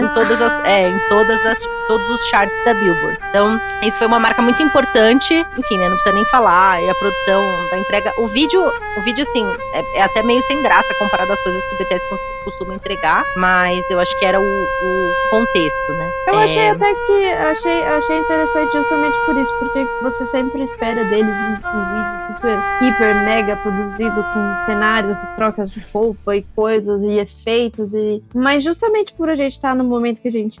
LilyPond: \new Staff \with { instrumentName = "oboe" } { \time 4/4 \tempo 4 = 75 d'4 a'4 ais'4 a'4 | g'2. d''4 | c''2~ c''8 ais'8 gis'8 ais'8 | c''1 |
cis''4 c''2.~ | c''4 ais'8 a'8 ais'2~ | ais'2 a'8 g'8 f'4 | g'2 f'2 | }